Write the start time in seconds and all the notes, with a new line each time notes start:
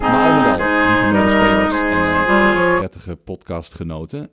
0.00 G#2 C4 D#4 G#4
0.57 G#3 D#4 G#4 C5
1.11 G3 A#4 D#5
1.68 G#3 G#4 C5
2.25 G3 F4
2.55 F3 C#5